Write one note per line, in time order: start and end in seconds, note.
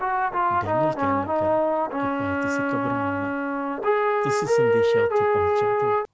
0.00 0.32 F#4
0.32 0.64 F4
0.65 0.95 D#4
0.95 1.26 C#4
1.26 1.90 D#4
1.91 3.82 C#4
3.84 4.47 G#4
4.47 5.10 A#4
5.10 6.05 G#4